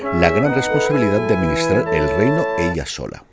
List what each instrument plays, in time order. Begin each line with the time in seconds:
0.00 tuba C#4, trombone C#4, horn G#4, trumpet E5
0.44 tuba B3, trombone D#4, horn B4, trumpet F#5
0.68 tuba A3
0.90 tuba G#3, trombone E4, trumpet G#5
1.14 tuba F#3, horn A4
1.37 tuba E3, horn B4
1.83 tuba A3, horn C#5, trumpet A5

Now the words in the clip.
la gran responsabilidad de administrar el reino ella sola.